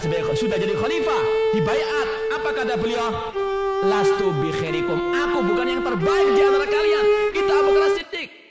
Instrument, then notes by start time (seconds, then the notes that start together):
violin
0.01 A4
3.32 G4
4.67 F4
6.00 G4
6.66 G#4
7.33 G4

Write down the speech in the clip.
sebagai sudah jadi khalifah, dibayat, apa kata beliau? Lastu bi khairikum. Aku bukan yang terbaik di antara kalian. Itu Abu Bakar Siddiq.